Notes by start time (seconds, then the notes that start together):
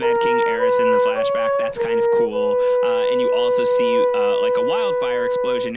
0.00 A#4
0.58 B4
1.14 C#5
1.76 A#4
2.31 B4